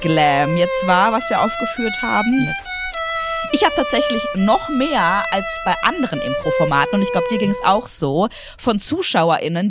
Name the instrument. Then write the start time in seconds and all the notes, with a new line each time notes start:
violin
0.00 C5
1.17 E5
1.75 F#5
2.31 G5
2.65 F#5
2.93 E5
3.49 D5
4.37 E5
6.13 D5
6.42 C5
6.70 B4